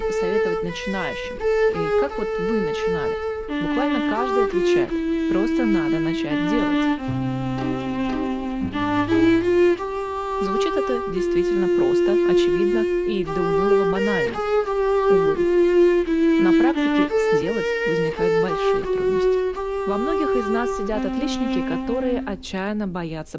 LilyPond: \new Staff \with { instrumentName = "viola" } { \time 4/4 \tempo 4 = 86 a'4 b'4 a'8 gis'8 a'4~ | a'4 d'4 g'8 f'8 e'4~ | e'4 d'4 c'2~ | c'8 d'8 e'8 f'8 g'2 |
f'2. g'4 | ais'8 gis'8 g'4 f'4 e'4 | d'8 a'8 ais'4 a'8 g'8 fis'4 | g'2 c'2 | }